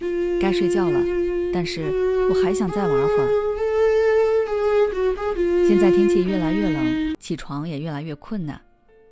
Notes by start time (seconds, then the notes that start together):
0.01 F4
1.81 F#4
2.68 G#4
3.57 A4
4.46 G#4
4.92 F#4
5.16 G#4
5.35 F4
6.27 D#4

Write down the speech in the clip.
该睡觉了，但是我还想再玩会儿。现在天气越来越冷，起床也越来越困难。